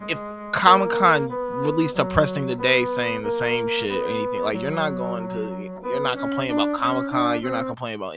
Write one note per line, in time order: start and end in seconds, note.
0.00 0.62 G#3
0.65 1.28 A#3
1.28 1.93 B3
1.94 2.57 F#3
2.57 3.22 B3
3.22 3.87 A#3
3.88 4.52 B3
4.52 5.81 F#3
5.82 6.13 B3
6.13 6.46 C#4
6.48 6.79 D4
6.79 7.10 C#4
7.10 7.42 D4
7.42 7.74 C4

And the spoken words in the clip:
Comic Con released a press thing today saying the same shit or anything. Like you're not going to you're not complaining about Comic Con, you're not complaining about